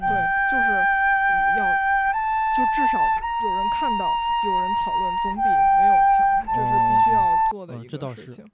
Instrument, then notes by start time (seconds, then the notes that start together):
flute
0.00 G5
2.12 A5
3.20 A#5
5.36 G5
6.45 A5